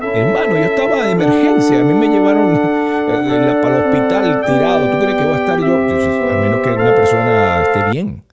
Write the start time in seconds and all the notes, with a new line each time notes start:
0.00 C#4 E4 A4 E5
1.17 D4 F#5
3.27 A4 D5
3.82 C4
4.42 B3 G4 G5
5.60 C4 C5 E5
6.19 B3
6.75 A3 A4 F5